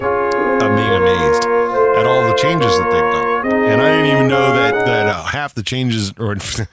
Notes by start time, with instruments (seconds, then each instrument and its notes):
0.00 tuba C#4, trombone F4, horn G#4, trumpet C#5
0.44 tuba C4
0.86 tuba A#3, horn A#4
1.70 tuba A3, horn C5, trumpet C5
2.57 tuba A#3, horn A#4, trumpet C#5
3.42 tuba C4, trombone D#4, horn G#4, trumpet D#5
4.29 trombone C#4, tuba C#4, trumpet F5
4.72 trombone D#4, trumpet F#5